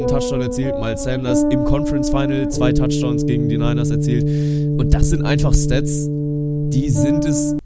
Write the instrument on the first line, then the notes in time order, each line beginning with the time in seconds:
tuba
0.00 B3
0.62 C#4
1.27 D4
2.53 D3
6.94 D4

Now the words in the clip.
einen Touchdown erzielt, Miles Sanders im Conference Final zwei Touchdowns gegen die Niners erzielt. Und das sind einfach Stats, die sind es